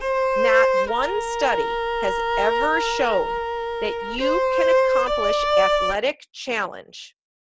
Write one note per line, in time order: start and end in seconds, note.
0.00 0.87 C5
0.87 4.18 A#4
4.19 5.07 C5
5.07 5.95 D5